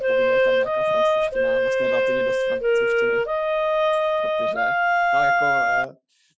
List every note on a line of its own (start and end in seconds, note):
0.00 0.64 C5
0.64 1.29 D#5
1.31 2.60 C5
2.60 3.25 A#4
3.25 4.54 D#5
4.54 5.84 F5